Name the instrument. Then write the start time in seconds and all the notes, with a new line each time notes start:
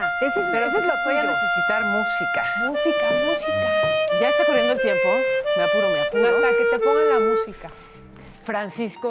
clarinet
0.00 F5
2.73 D5
3.41 D#5
4.08 D5
4.76 C5
5.44 D5
6.12 A#4
6.79 A4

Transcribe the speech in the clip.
Ese es, Pero ese es lo voy a tuyo. necesitar música. Música, música. Ya está corriendo el tiempo. Me apuro, me apuro. Hasta que te pongan la música. Francisco